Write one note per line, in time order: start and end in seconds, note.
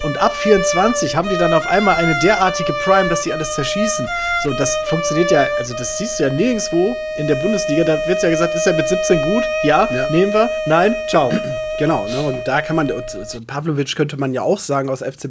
0.00 1.20 D5
1.23 1.61 D#5
1.61 2.43 F5
2.44 3.25 D5
3.25 4.06 D#5
4.06 4.47 F5
4.48 4.85 D#5
4.85 5.66 D5
5.69 13.37 D#5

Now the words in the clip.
Und ab 24 haben die dann auf einmal eine derartige Prime, dass die alles zerschießen. So, das funktioniert ja, also das siehst du ja nirgendwo in der Bundesliga. Da wird ja gesagt, ist er mit 17 gut? Ja, ja. nehmen wir. Nein, ciao. Genau, ne, und da kann man, so Pavlovic könnte man ja auch sagen aus FC